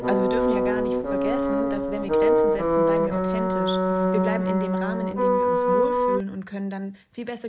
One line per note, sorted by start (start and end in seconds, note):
0.00 1.03 B2
1.03 2.06 C#3
2.07 2.57 D#3
2.57 3.08 E3
3.09 5.15 F#3
5.15 6.18 B3